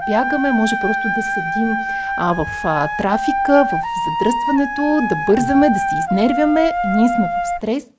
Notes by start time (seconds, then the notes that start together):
0.00 G5
2.28 G#5
3.07 G5
3.82 A#5
4.56 G#5
5.33 G5
6.07 F5